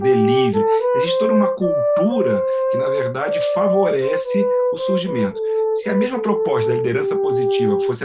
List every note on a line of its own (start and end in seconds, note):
0.00 0.53 G4
0.53 0.80 A4
0.80 1.05 B4
1.05 1.58 C5
1.60 2.09 D5
2.09 3.16 C5
3.19 3.99 D5
4.00 4.24 C5
4.24 4.77 B4
4.77 5.03 C5
5.05 5.31 B4
5.32 5.84 A4
5.84 6.10 B4
6.13 6.90 A4
6.90 7.95 G4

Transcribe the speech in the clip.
delivery. Existe toda uma cultura que, na verdade, favorece o surgimento. Se a mesma proposta da liderança positiva fosse